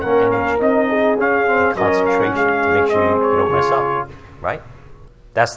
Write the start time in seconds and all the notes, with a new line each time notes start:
0.00 A#3 C#4 A#4 F#5
0.31 F5
0.58 C4 D#4 D#5
0.89 G#4
1.15 C#4 F5
1.46 C4
1.75 F#3 C#4 A#4 D#5
2.05 F5
2.20 F#5
2.33 G#3 G#4 F5
2.89 C4 D#5
3.21 C#5
3.48 C#3 F4